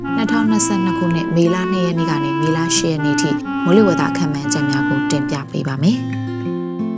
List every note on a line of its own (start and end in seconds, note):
0.02 0.25 C#4
0.25 0.46 D4
0.46 1.43 E4
1.43 1.92 F#4
1.94 2.91 E4
2.94 3.41 D4
3.41 4.39 C#4
4.39 5.36 D4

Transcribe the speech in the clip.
2022ခုနှစ်မေလ2ရက်နေ့ကနေမေလ10ရက်နေ့ထိ မိုးလေဝသခန့်မှန်းချက်များကိုတင်ပြပေးပါမယ်။